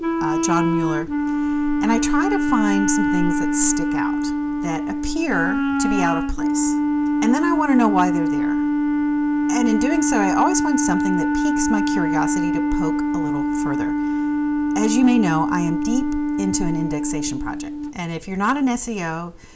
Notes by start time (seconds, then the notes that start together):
0.00 E4
1.06 D4
5.27 C#4
6.35 D4